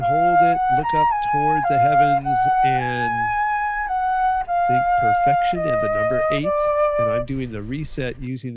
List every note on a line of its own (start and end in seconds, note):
0.00 0.53 F5
0.53 0.81 F#5
0.83 1.11 A#5
1.11 1.64 G#5
1.64 2.20 F5
2.23 2.78 F#5
2.78 3.87 G#5
3.87 4.43 F#5
4.47 5.55 F5
5.55 6.39 D#5
6.42 7.26 D5